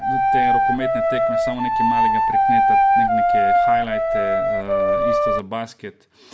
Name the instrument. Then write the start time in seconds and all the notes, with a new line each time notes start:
flute
0.00 G5
0.77 E5
1.57 A5
2.31 G5
3.08 F5
3.86 E5
4.66 D5